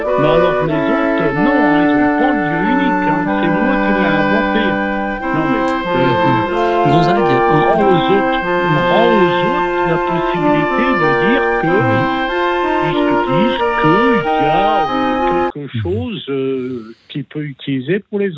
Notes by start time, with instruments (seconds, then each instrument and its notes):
0.00 bassoon B3, clarinet F#4, oboe B4, flute D5
0.66 bassoon C#4, clarinet E4, oboe A4, flute E5
1.33 clarinet D4, bassoon D4, flute F#5
2.62 bassoon F#3, flute A5
3.23 bassoon G3, oboe B4, flute G5
5.20 bassoon C4, clarinet E4, oboe C5
5.83 bassoon F3, clarinet F4, flute A5
6.17 clarinet E4
6.45 bassoon A3, clarinet F4
6.53 flute F5
7.14 bassoon A#3, oboe D5, flute G5
7.77 bassoon C4, clarinet E4, oboe C5
8.41 bassoon F3, clarinet F4, flute A5
9.72 bassoon F4
10.05 bassoon E4
10.35 bassoon D4, oboe D5
10.68 bassoon C4
10.98 bassoon A#3, flute G5
11.64 bassoon C4, clarinet E4, oboe C5
12.27 bassoon F4, clarinet F4, flute A5
12.62 bassoon D#4
12.91 bassoon D4, oboe A#4, flute A#5
13.25 bassoon C4, oboe C5
13.57 bassoon A#3, clarinet A#4, oboe D5
14.23 bassoon D#4, oboe D#5, flute G5
14.86 bassoon C4, clarinet D#4, flute G#5
15.18 clarinet F4